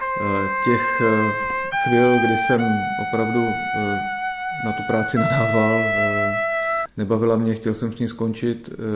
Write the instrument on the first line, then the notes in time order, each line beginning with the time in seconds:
trumpet
0.00 C5
1.71 G5
2.58 F#5
5.15 E5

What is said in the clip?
Těch chvil, kdy jsem opravdu na tu práci nadával, nebavila mě, chtěl jsem s ní skončit, eh,